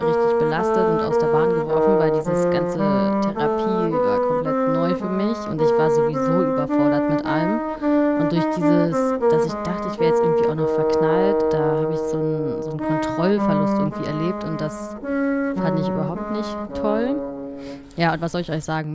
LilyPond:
\new Staff \with { instrumentName = "bassoon" } { \time 4/4 \tempo 4 = 108 ais4 a4 ais4 dis4 | f4 g4 a4 b4 | c'4 gis4 ais4 c'4 | d'4 dis'4 d'4 dis'8 d'8 |
c'8 ais8 gis4 ais4 dis4~ | dis2. dis'4 | g4 gis2 cis'4 | fis4 gis4 cis2 | }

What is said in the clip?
richtig belastet und aus der Bahn geworfen, weil dieses ganze Therapie war komplett neu für mich und ich war sowieso überfordert mit allem. Und durch dieses, dass ich dachte, ich wäre jetzt irgendwie auch noch verknallt, da habe ich so einen, so einen Kontrollverlust irgendwie erlebt und das fand ich überhaupt nicht toll. Ja, und was soll ich euch sagen?